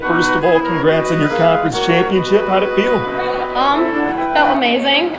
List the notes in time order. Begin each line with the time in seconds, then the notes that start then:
0.00 B2 D#4 F#4 B4
0.41 B3 E4 G#4
0.63 A#4 C#5
0.85 F#4 B4 D#5
1.26 A#3 G#4 F5
1.49 G#3
1.70 A#3 F#4 C#5 F#5
2.12 B3 B4 D#5
3.70 C4 E4 A4 E5
3.91 D4 F#5
4.16 E4 B4 G5
4.34 D4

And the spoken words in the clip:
First of all, congrats on your conference championship. How'd it feel? Um, felt amazing.